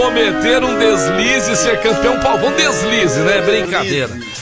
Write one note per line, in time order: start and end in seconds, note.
0.00 0.61 C4
0.00 0.61 D#4
0.00 0.61 D#5
0.00 0.31 G#5
0.32 0.62 F#5
0.62 1.21 C#4
0.62 0.92 E4
0.62 0.92 G#4
0.62 1.24 E5
0.92 1.23 F#4
0.92 1.25 A#4
1.21 1.82 G#3
1.21 2.43 G#4
1.21 1.84 C5
1.21 1.85 D#5
1.83 2.45 C#4
1.83 3.06 C#5
1.83 2.43 E5
2.43 3.03 F#3
2.43 3.04 A4
2.43 3.65 D#5
3.03 3.65 G#3
3.03 3.35 G#4
3.03 3.66 C5
3.37 3.66 F#4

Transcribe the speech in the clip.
cometer um deslize e ser campeão Paulo. Um deslize, né? Brincadeira.